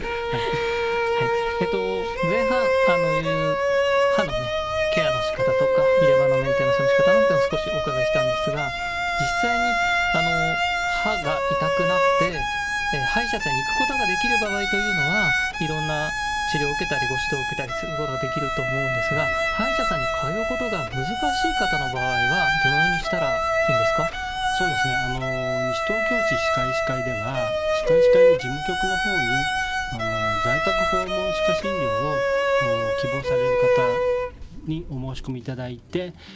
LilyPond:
\new Staff \with { instrumentName = "violin" } { \time 4/4 \tempo 4 = 56 ais'2 c''4 cis''4 | dis''4 c''4 cis''4 dis''4 | f''2~ f''8 cis''4 gis''8~ | gis''8 a''8 gis''8 fis''4 gis''4.~ |
gis''8 e''2. fis''8~ | fis''8 g''4 e''4 fis''4 e''8~ | e''4. dis''8 b'8 fis''4. | e''4 dis''8 cis''4. b'4 | }